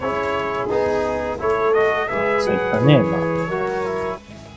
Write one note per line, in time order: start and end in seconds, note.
0.00 0.68 C#4
0.00 0.69 E4
0.00 1.40 G#4
0.00 0.68 C#5
0.69 1.40 B3
0.69 1.38 D#4
0.69 1.40 G#4
1.38 2.10 A3
1.38 1.73 E4
1.38 2.09 A4
1.38 1.73 C#5
1.73 2.08 F#4
1.73 2.08 D#5
2.08 2.44 G#3
2.08 3.48 G#4
2.08 3.48 B4
2.08 2.43 E5
2.44 2.79 F#3
2.44 2.81 F#5
2.80 3.48 E3
2.80 4.18 C#5
3.48 4.18 F#3
3.48 3.85 F#4
3.48 4.18 A#4
3.85 4.18 E4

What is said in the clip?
まあ、そういったね、まあ、